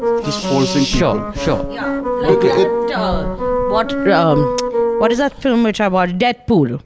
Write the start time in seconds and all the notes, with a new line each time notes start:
0.00 A#3
0.21 G#3
0.41 F#3
0.91 G#3
1.33 C#3
1.79 C#4
2.02 B3
2.26 A#3
2.94 F#3
3.37 B3
3.83 C#4
4.26 B3
4.71 A#3